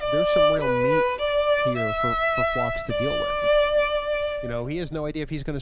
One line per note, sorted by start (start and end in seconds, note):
0.00 0.57 D5
0.60 1.17 B4
1.18 1.75 D5
1.75 2.89 E5
2.89 4.61 D5